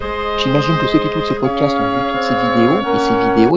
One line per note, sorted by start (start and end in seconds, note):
0.00 1.43 G#3
0.00 2.80 G#4
0.00 1.40 C5
0.00 1.41 D#5
1.41 2.13 C#4
1.41 3.51 C#5
1.41 2.81 F5
2.13 2.83 C4
2.80 3.51 A#3
2.80 3.50 C#4
2.80 3.51 F#5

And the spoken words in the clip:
j'imagine que ceux qui écoutent ce podcast ont vu toutes ces vidéos, mais ces vidéos,